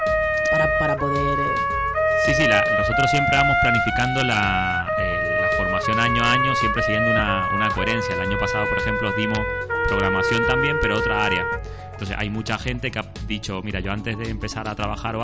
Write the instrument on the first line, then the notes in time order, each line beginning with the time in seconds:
trumpet
0.00 D#5
0.98 C#5
1.94 D#5
2.90 F5
3.86 F#5
4.86 D#5
5.83 C#5
6.75 D#5
7.26 C#5
7.76 B4
9.68 A#4